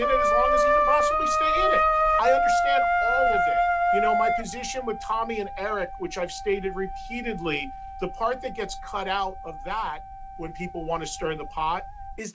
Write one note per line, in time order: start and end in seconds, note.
0.00 1.10 D5
1.10 2.21 D#5
2.21 4.41 F5
4.41 12.19 G5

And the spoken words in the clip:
in it as long as he can possibly stay in it. I understand all of it. You know, my position with Tommy and Eric, which I've stated repeatedly, the part that gets cut out of that when people want to stir in the pot is